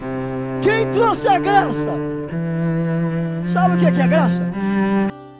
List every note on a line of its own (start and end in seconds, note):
0.00 1.13 C3
1.15 2.28 D3
2.31 3.42 E3
3.42 4.53 F3
4.53 5.09 G3